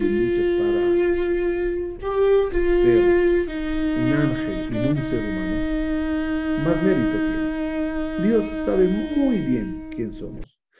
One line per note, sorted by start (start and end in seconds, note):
0.00 1.96 F4
2.01 2.50 G4
2.52 3.47 F4
3.47 4.71 D#4
4.72 4.95 D4
4.95 10.40 D#4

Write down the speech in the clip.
y luchas para ser un ángel y no un ser humano, más mérito tiene. Dios sabe muy bien quién somos.